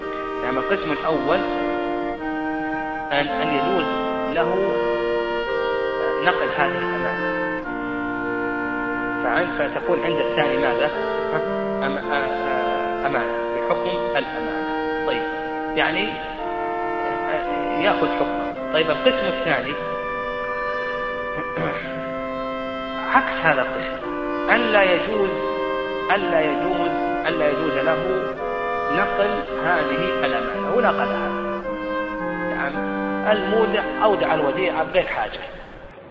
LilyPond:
<<
  \new Staff \with { instrumentName = "flute" } { \time 4/4 \tempo 4 = 55 dis''4 f''4 g''4 f''8 dis''8 | d''4 c''2 ais'4~ | ais'4 d''4 e''4 f''4 | d''4 g''2 f''4~ |
f''4 e''4 d''2 | e''2 d''4 c''4 | f''4 dis''4 f''4 dis''4 | d''4 c''4 b'4 c''4 | }
  \new Staff \with { instrumentName = "oboe" } { \time 4/4 ais'2. c''4 | ais'2 a'4 f'4~ | f'4 ais'2 c''4 | ais'2. a'4 |
b'4 c''4 d''2 | c''2 b'4 c''4~ | c''8 b'8 c''4 d''4 c''4 | b'4 c''8 gis'8 g'2 | }
  \new Staff \with { instrumentName = "clarinet" } { \time 4/4 g'4 f'4 dis'4 c'4 | f'4 g'4 f'8 dis'8 d'4~ | d'4 f'4 g'4 f'4~ | f'4 dis'2 f'4~ |
f'4 g'2.~ | g'2 f'4 g'4 | f'4 g'4 gis'4 g'4~ | g'8 f'8 dis'4 d'8 dis'16 f'16 dis'4 | }
  \new Staff \with { instrumentName = "bassoon" } { \time 4/4 dis'4 d'4 dis'4 a4 | ais4 dis4 f4 ais,4~ | ais,4 ais4 a8 g8 a4 | ais4 dis4 dis'2 |
d'4 c'4 b2 | c'2 d'4 dis'4 | d'4 c'4 b4 c'4 | g4 gis8 f8 g4 c4 | }
>>